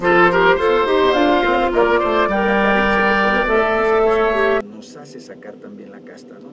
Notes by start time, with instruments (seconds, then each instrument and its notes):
0.00 bassoon F3, clarinet F4, oboe A4, flute C5
0.31 clarinet G4, oboe A#4
0.55 bassoon F4, clarinet A4, oboe C5
0.86 bassoon D#4, clarinet G4
1.12 bassoon D4, clarinet F4, flute F5
1.44 bassoon C4
1.71 bassoon A#3, oboe A#4, flute D5
1.99 bassoon A3, oboe C5
2.27 bassoon G3, clarinet A#4, oboe D5, flute G5
3.47 bassoon A3, clarinet A4, flute E5
4.05 oboe C#5
4.34 clarinet G4